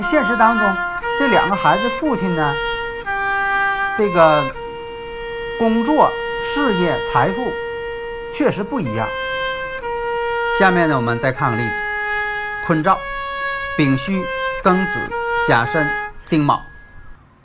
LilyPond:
\new Staff \with { instrumentName = "oboe" } { \time 4/4 \tempo 4 = 119 f'2 ais'4 c''4 | ais'2 g'2 | c''4 ais'2.~ | ais'1~ |
ais'4. c''2 ais'8~ | ais'2~ ais'8 gis'4.~ | gis'4. cis''2~ cis''8 | c''4 gis'4 ais'4 gis'4 | }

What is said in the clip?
现实当中，这两个孩子父亲呢，这个工作、事业、财富确实不一样。下面呢，我们再看个例子：坤兆、丙戌、庚子、甲申、丁卯。